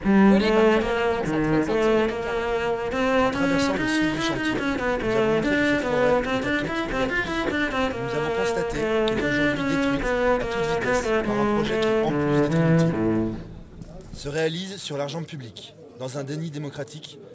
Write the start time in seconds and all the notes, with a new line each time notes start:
0.04 G3
0.40 A3
0.81 A#3
1.26 D#3
1.67 A3
2.09 A#3
2.91 C4
3.33 C#4
3.76 D#4
4.17 E4
4.36 D#4
4.59 C#4
4.78 B3
5.01 A3
5.43 D4
5.82 B3
6.24 C4
6.43 D4
6.67 E4
6.91 C4
7.09 F4
7.27 E4
7.50 D4
7.71 C4
7.91 A#3
8.75 A3
9.20 D4
9.56 C#4
10.02 B3
10.40 A#3
10.84 B3
11.03 A3
11.24 G#3
11.68 A3
12.08 D3
12.49 E3
12.92 A2